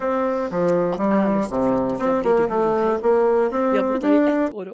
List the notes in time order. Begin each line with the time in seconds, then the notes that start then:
0.00 C4
0.50 F3
0.97 G3
1.50 C3
1.98 C4
2.23 A#3
2.48 A3
3.02 A#3
3.50 C4
4.01 D4